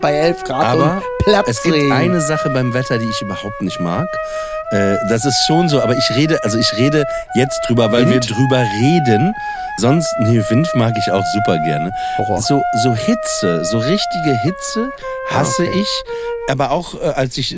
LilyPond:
\new Staff \with { instrumentName = "flute" } { \time 4/4 \tempo 4 = 116 fis'4 cis''4 b'4 cis''4 | dis''4 cis''2 dis''4~ | dis''4 e''4 fis''4 e''4 | dis''4. e''8 fis''8 e''8 dis''4 |
gis''4 fis''4 gis''8 fis''16 gis''16 f''16 e''8. | dis''4 f''2 fis''4 | f''4 dis''2 f''4 | cis''4 c''2 ais'4 | }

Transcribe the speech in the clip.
bei 11 Grad Aber- und Platz Es gibt eine Sache beim Wetter, die ich überhaupt nicht mag. Äh, das ist schon so, aber ich rede, also ich rede jetzt drüber, weil wir drüber reden. Sonst, nee, Wind mag ich auch super gerne. Horror. So, so Hitze, so richtige Hitze hasse Ah, okay. ich. Aber auch äh, als ich